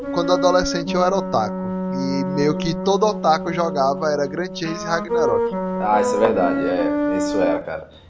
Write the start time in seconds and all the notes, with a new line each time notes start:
0.00 C#4
0.85 F#3
4.64 G#3
5.08 A#3
5.50 F#3
5.89 B3
6.33 C#4
6.75 D4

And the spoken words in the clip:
Quando adolescente eu era otaku. E meio que todo otaku jogava era Grand Chase e Ragnarok. Ah, isso é verdade, é, isso era, cara.